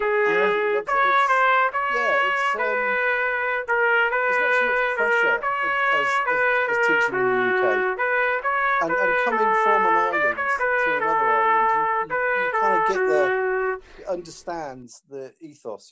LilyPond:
\new Staff \with { instrumentName = "trumpet" } { \time 4/4 \tempo 4 = 139 gis'2 cis''4 c''4 | cis''2 b'2~ | b'8 ais'4 b'2 ais'8~ | ais'8 cis''2 b'4 ais'8~ |
ais'8 fis'2 b'4 cis''8~ | cis''8 b'4 a'2 d''8 | cis''8 b'4 a'2~ a'8 | b'4 a'4 fis'2 | }